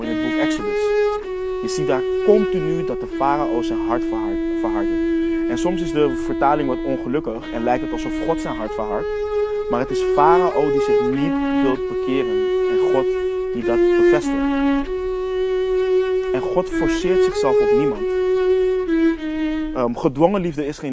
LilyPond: \new Staff \with { instrumentName = "viola" } { \time 4/4 \tempo 4 = 97 dis'4 gis'4 fis'2~ | fis'4 e'2.~ | e'1 | dis'2 gis'2 |
fis'4 gis'4 cis'4 fis'4~ | fis'2 f'4 cis'4 | fis'2. e'8 fis'8 | gis'4 fis'4. e'8 dis'4 | }